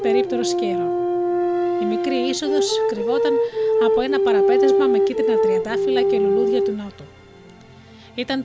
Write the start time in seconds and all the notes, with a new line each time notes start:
0.00 G4
0.25 F4
2.43 G4
2.68 A4
2.96 A#4
3.52 A4
4.04 G4
5.12 A4
5.69 G4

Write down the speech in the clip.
περίπτερος σκέρο. Η μικρή είσοδος κρυβόταν από ένα παραπέτασμα με κίτρινα τριαντάφυλλα και λουλούδια του νότου. Ήταν